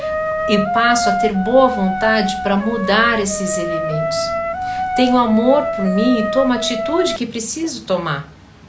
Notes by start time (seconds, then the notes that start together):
0.00 D#5
0.65 F5
1.32 F#5
2.59 C#5
3.26 D#5
3.90 E5
4.53 F#5
5.21 E5
5.84 D#5
6.52 E5